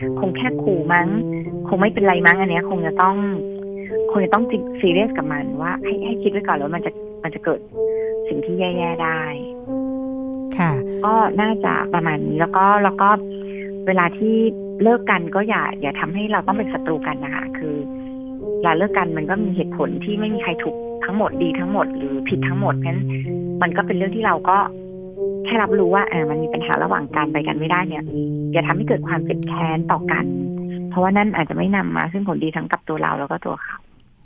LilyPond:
\new Staff \with { instrumentName = "tuba" } { \time 4/4 \tempo 4 = 62 c8 d8 e8 f8 g2 | a8 b8 c'4 g4 gis4 | a4 b4 c'4 g4~ | g1~ |
g4 c'2 gis8 g8 | f4 ais4 c'4 c4 | f4 fis4 g8 a8 ais4 | dis4 d4 e4 f4 | }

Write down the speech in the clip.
คงแค่ขู่มั้งคงไม่เป็นไรมั้ง อันเนี้ยคงจะต้องคงจะต้องซีเรียสกับมันว่า ให้ให้คิดไว้ก่อนแล้วามันจะมันจะเกิดสิ่งที่แย่ๆได้ค่ะก็น่าจะประมาณนี้แล้วก็แล้วก็เวลาที่เลิกกันก็อย่า อย่าทำให้เราต้องเป็นศัตรูกันนะคะ คือเวลาเลิกกันมันก็มีเหตุผลที่ไม่มีใครถูกทั้งหมดดีทั้งหมดหรือผิดทั้งหมดเพราะฉะนั้นมันก็เป็นเรื่องที่เราก็แค่รับรู้ว่าอ่ามันมีปัญหาระหว่างกันไปกันไม่ได้เนี่ยอย่าทำให้เกิดความเจ็บแค้นต่อกันเพราะว่านั่นอาจจะไม่นำมา ซึ่งผลดีทั้งกับตัวเราแล้วก็ตัวเขา